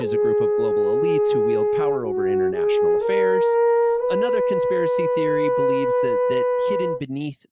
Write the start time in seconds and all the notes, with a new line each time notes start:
0.00 G#4
2.03 F#4
2.53 G#4
3.01 A#4
3.99 B4